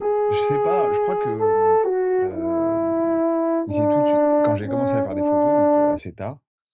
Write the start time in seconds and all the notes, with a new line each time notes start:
0.00 G#4
1.39 A4
1.84 F#4
2.33 E4
3.68 D4
4.62 C#4
5.10 D4